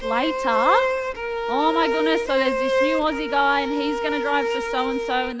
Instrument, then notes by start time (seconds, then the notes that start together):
violin
0.00 C5
1.15 A#4
2.25 C5
3.07 A#4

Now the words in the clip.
later, oh my goodness, so there's this new Aussie guy and he's going to drive for so and so and